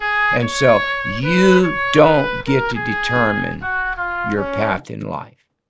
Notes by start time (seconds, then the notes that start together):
0.00 G#4
0.40 C#5
1.22 B4
1.62 C#5
2.02 B4
2.46 A#4
2.74 G#4
3.61 F#4
3.96 F4
4.35 C#4